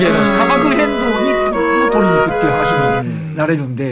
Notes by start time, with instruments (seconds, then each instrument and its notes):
0.00 bassoon C#4, clarinet G#4, oboe C#5, flute E5
0.74 bassoon G#3, oboe B4
1.14 clarinet F#4, flute D#5
1.51 bassoon A#3, clarinet E4, flute C#5, oboe C#5
1.89 clarinet F#4, oboe A#4, flute D#5
2.24 bassoon G#3, clarinet G#4, oboe B4, flute F5